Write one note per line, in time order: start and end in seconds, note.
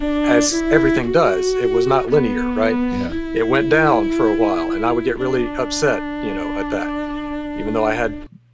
0.00 0.50 D4
0.51 1.03 E4
1.03 2.07 F#4
2.09 3.09 B3
3.09 5.16 E4
5.17 8.27 D4